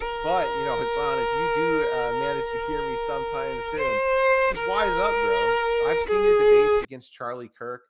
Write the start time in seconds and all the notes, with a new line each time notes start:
0.00 A#4
3.78 C5
4.55 A#4
6.07 G#4